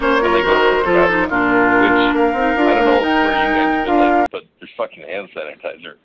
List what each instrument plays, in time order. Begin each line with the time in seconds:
0.00 bassoon A#3, clarinet C#4, oboe C5, flute C#5
0.21 clarinet F4, oboe A#4
0.42 bassoon D#3, clarinet F#4, flute C5
0.83 bassoon F3, clarinet F4, oboe A4
1.07 clarinet D#4
1.29 bassoon A#2, clarinet D4, oboe F4, flute A#4
2.12 bassoon A#3, oboe A#4, flute F5
2.33 bassoon C4, clarinet D#4
2.55 bassoon D4, clarinet F4
2.77 bassoon A#3, clarinet D4
3.00 clarinet D#4, bassoon D#4, flute G5
3.84 bassoon D4, clarinet F4, flute F5